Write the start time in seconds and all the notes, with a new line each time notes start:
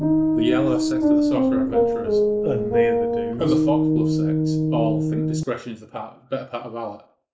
0.00 D#4
1.01 D4
1.35 C4
1.73 A#3
2.05 G#3
2.71 A#3
3.40 D#3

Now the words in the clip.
the yellow sect of the sorcerer adventurers, And the other dudes. of the foxglove sect all think discretion is the part, better part of valor,